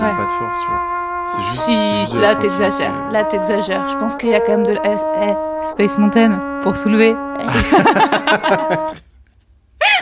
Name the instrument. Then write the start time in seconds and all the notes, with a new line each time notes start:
trombone
0.00 F4
1.56 D#4
2.12 C#4
3.17 D#4
3.69 C#4
4.22 A#3
4.73 D#4
5.76 C#4
8.44 D#4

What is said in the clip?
a Ouais. même pas de force, tu vois. C'est juste, Si, juste de là, t'exagères. Là, t'exagères. Je pense qu'il y a quand même de... la- Eh, eh, Space Mountain, pour soulever. Eh.